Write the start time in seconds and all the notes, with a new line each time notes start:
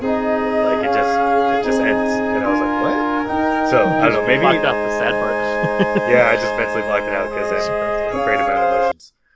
0.00 C4 D#4 G#4 D#5
0.81 C#4 F5
1.62 C4 D#4 G#5
2.43 D4 F4 A#4
3.24 D#4 G5
4.05 G#3 C5 G#5
7.30 G#4 D#5
8.11 C#4 C#5 F5
8.56 C5